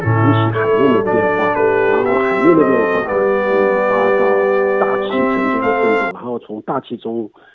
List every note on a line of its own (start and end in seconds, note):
0.00 0.53 A2
0.00 0.54 C#4
0.00 0.54 E4
0.00 0.51 A4
0.53 0.78 A3
0.53 1.04 E4
0.53 1.56 A4
0.53 1.04 C#5
0.78 1.03 G3
1.03 1.54 F#3
1.03 2.06 D4
1.03 1.55 D5
1.55 2.05 A3
1.55 2.56 G4
1.55 2.04 B4
2.04 3.05 C4
2.04 2.54 C4
2.04 2.55 E5
2.54 3.05 F#3
2.54 3.07 A4
2.54 3.07 D#5
3.05 5.11 G3
3.05 5.09 B3
3.05 5.60 G4
3.05 5.09 D5
5.09 6.11 C4
5.09 5.62 C4
5.09 5.60 E5
5.60 6.11 A3
5.60 6.11 A4
5.60 6.11 F5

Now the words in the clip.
引起海面的变化，然后海面的变化引发到大气层中的震动，然后从大气中。